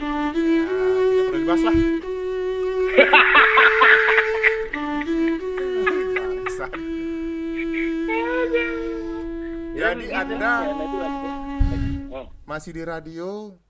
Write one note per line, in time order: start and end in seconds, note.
0.00 0.34 D4
0.34 0.67 E4
0.67 1.32 F#4
1.32 2.00 E4
2.02 3.34 F#4
3.34 4.69 A4
4.73 5.06 D4
5.06 5.39 E4
5.39 6.73 F#4
6.73 10.09 E4
10.09 12.12 C#4